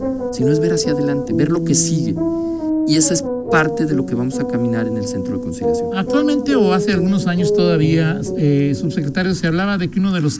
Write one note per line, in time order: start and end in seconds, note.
0.00 0.18 C4
0.18 0.40 B3
0.40 0.83 A3
0.84 1.27 B3
1.29 2.16 E3
2.16 2.58 E4
2.58 3.01 D#4
3.01 3.22 C#4
3.22 3.44 B3
3.47 3.89 A#3
3.89 4.31 F#3
4.31 5.61 B3
5.61 6.04 A#3
6.07 6.48 B3
6.48 6.92 G#3
6.92 7.36 F#3
7.37 7.80 G#3
7.81 8.25 C#3
8.25 9.12 F#3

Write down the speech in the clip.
sino es ver hacia adelante, ver lo que sigue. Y esa es parte de lo que vamos a caminar en el centro de conciliación. Actualmente o hace algunos años todavía, eh, subsecretario, se hablaba de que uno de los